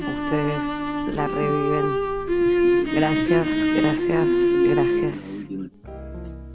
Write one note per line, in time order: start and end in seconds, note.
0.00 1.14 D4
1.17 2.28 G4
2.28 2.85 F4
2.85 3.27 D#4
3.27 3.41 F4
3.41 3.97 D#4
3.97 5.11 F4